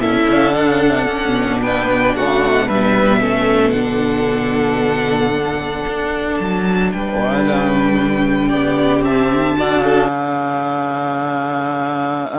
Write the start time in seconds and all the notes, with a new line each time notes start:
0.00 C#4 E4 A4 E5
0.54 D4 F#5
1.07 C#4
1.61 B3 B4 G5
2.15 A3 F#4 F#5
2.65 G3 B4 E5
3.20 A3 C#4 A4
3.70 D3 D4 F#5
5.87 D4
6.37 F#3 A5
6.91 G3 B4 G5
8.48 B3 G4 D5
9.00 C4 E5 A5
9.56 D4 F#4 D5
9.83 A4